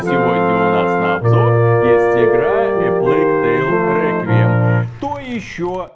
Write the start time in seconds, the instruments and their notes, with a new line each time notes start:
0.00 tuba F3, trombone C4, horn A4, trumpet F5
1.20 tuba A#2, trombone A#3, horn F4, trumpet D5
1.83 tuba A#3
2.16 tuba A3
2.45 tuba G3, horn G4
2.75 tuba F3
3.04 tuba D#3, trumpet C5
3.66 tuba F3, trombone A3, horn F4
3.95 horn D#4
4.24 tuba A#2, trombone F3, horn D4, trumpet A#4